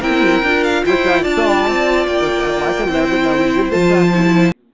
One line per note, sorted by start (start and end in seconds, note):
0.00 0.42 C4
0.00 0.43 E4
0.00 0.82 A#4
0.00 0.64 G5
0.42 0.83 D4
0.42 2.91 F4
0.64 0.84 F5
0.85 1.25 E4
0.85 1.21 C5
0.85 1.24 G5
1.21 1.66 D4
1.21 2.86 D5
1.21 2.06 A5
1.67 2.07 C4
2.07 2.88 A#3
2.07 3.71 G5
2.88 3.70 C4
2.88 3.71 E4
2.88 4.52 C5
3.71 4.52 F3
3.71 4.12 F4
3.71 4.52 A5
4.14 4.52 E4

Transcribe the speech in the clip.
beast which I saw was like a leopard. Now we did this last week,